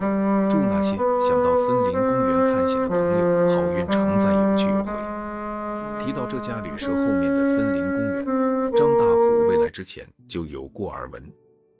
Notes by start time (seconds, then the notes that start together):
0.00 G3
0.96 B3
1.92 C4
2.89 F3
3.87 G3
4.85 G#3
6.80 C#4
8.25 C4
8.71 A#3